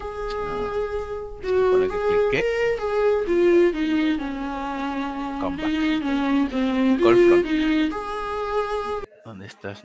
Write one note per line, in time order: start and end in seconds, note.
0.00 1.39 G#4
1.43 1.89 F#4
1.89 2.36 G#4
2.37 2.78 A#4
2.78 3.24 G#4
3.27 3.73 F4
3.73 4.18 D#4
4.18 5.58 C#4
5.58 6.01 D#4
6.01 6.48 C#4
6.51 6.98 C4
6.99 7.44 F4
7.44 7.90 D#4
7.90 9.04 G#4